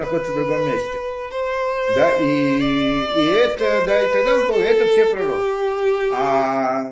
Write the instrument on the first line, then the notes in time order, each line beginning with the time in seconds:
violin
0.02 B4
1.30 C5
2.60 D5
3.58 C5
3.87 B4
4.51 A4
5.16 G4